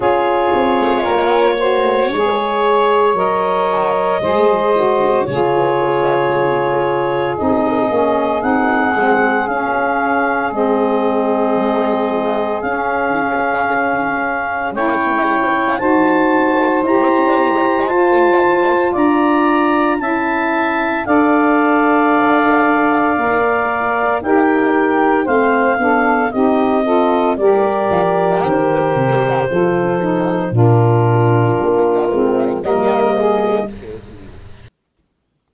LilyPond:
<<
  \new Staff \with { instrumentName = "clarinet" } { \time 4/4 \tempo 4 = 57 cis''2. dis''4~ | dis''4 cis''2 dis''4 | fis''4 f''4 dis''2 | f''2 g''4 a''4 |
ais''4 a''4 ais''4 a''4 | f''2. g''4 | f''4 dis''4 d''4 c''4~ | c''4 ais'2 dis''4 | }
  \new Staff \with { instrumentName = "saxophone" } { \time 4/4 gis'4 ais'8 c''8 cis''2 | c''4 gis'2.~ | gis'1~ | gis'2 cis''4 c''4~ |
c''2 d''4 e''4 | d''2. ais'4 | c''8 a'8 g'8 a'8 ais'2 | a'4 f'2 ais'8 gis'8 | }
  \new Staff \with { instrumentName = "saxophone" } { \time 4/4 f'4. fis'8 gis'4 ais'4 | gis'8 fis'8 f'2 dis'8 cis'8 | dis'8 c'8 cis'4 c'2 | cis'2 e'4 fis'4 |
g'4 f'2 e'4 | a'2 ais'4 g'4 | c'8 d'8 dis'8 f'8 g'2 | f'8 dis'8 d'4. c'8 ais4 | }
  \new Staff \with { instrumentName = "tuba" } { \time 4/4 cis'8 c'8 ais4 gis4 fis4 | gis4 cis2 c'8 ais8 | c'8 gis8 cis'4 gis2 | cis'2. dis'4 |
e'4 f'4 d'4 cis'4 | d'2 ais4 dis'4 | a8 b8 c'4 g8 f8 dis8 c8 | f4 ais,4 ais8 gis8 g4 | }
>>